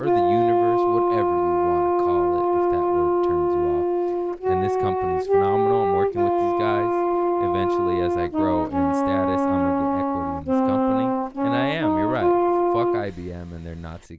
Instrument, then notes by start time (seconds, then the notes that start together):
saxophone
0.00 F4
4.37 F#4
5.24 G4
6.10 F4
8.29 D#4
8.67 C#4
10.43 C4
11.32 C#4
11.76 D#4
12.17 F4